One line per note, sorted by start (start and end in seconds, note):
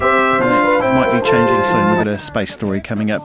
0.00 0.42 C4
0.00 0.41 G4
0.00 0.63 C5
0.00 0.41 E5
0.41 0.82 D4
0.41 0.80 F4
0.41 0.81 F5
0.63 0.80 B4
0.80 1.03 C4
0.80 1.21 E4
0.80 2.03 C5
0.80 1.23 G5
1.04 1.23 A#3
1.23 1.44 A3
1.23 1.96 F4
1.23 2.03 A5
1.44 1.65 G3
1.68 2.03 F3
1.96 2.03 D#4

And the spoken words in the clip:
And that might be changing soon. We've got a space story coming up.